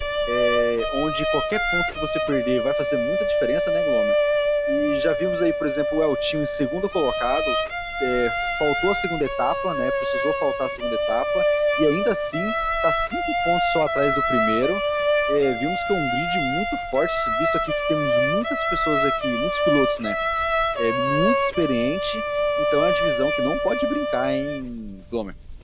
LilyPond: \new Staff \with { instrumentName = "violin" } { \time 4/4 \tempo 4 = 78 d''4 dis''4 f''8 dis''8 d''4~ | d''1~ | d''4 dis''4 f''2 | cis''2 d''2 |
e''4 f''4 e''4 d''4 | f''2 e''4 d''4 | e''4 d''4 e''4 cis''4 | d''1 | }